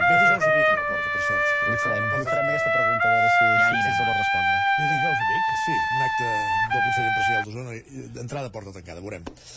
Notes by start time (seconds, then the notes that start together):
0.00 F5
0.40 D#5
0.76 D5
2.25 E5
2.99 F5
3.72 G5
5.20 A5
6.69 G5